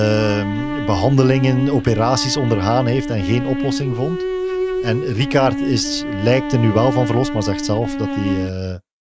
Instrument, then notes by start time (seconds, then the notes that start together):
viola
0.00 D4
1.16 C#4
1.84 D4
3.16 C#4
3.81 F#4
5.16 C#4
5.82 D4
7.81 C#4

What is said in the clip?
behandelingen, operaties ondergaan heeft en geen oplossing vond. En Ricard is, lijkt er nu wel van verlost, maar zegt zelf dat hij